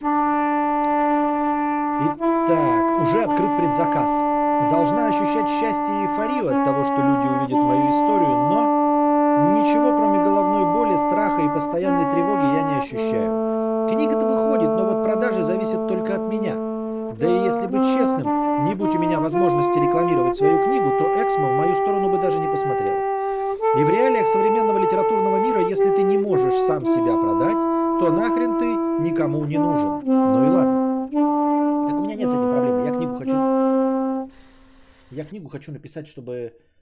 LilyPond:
\new Staff \with { instrumentName = "saxophone" } { \time 4/4 \tempo 4 = 56 d'2 e'4 d'4~ | d'2 cis'4 d'4~ | d'2. cis'4 | a1 |
ais8 c'8 d'8 dis'8 f'4 g'4~ | g'2 a'2 | g'8 fis'8 e'2~ e'8 d'8 | c'4 d'4 b4 c'4 | }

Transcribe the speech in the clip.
Итак, уже открыт предзаказ. Должна ощущать счастье и эйфорию от того, что люди увидят мою историю, но ничего кроме головной боли, страха и постоянной тревоги я не ощущаю. Книга-то выходит, но вот продажи зависят только от меня. Да и если быть честным, не будь у меня возможности рекламировать свою книгу, то Эксмо в мою сторону бы даже не посмотрела. И в реалиях современного литературного мира, если ты не можешь сам себя продать, то нахрен ты никому не нужен. Ну и ладно. Так у меня нет с этим проблемы. Я книгу хочу... Я книгу хочу написать, чтобы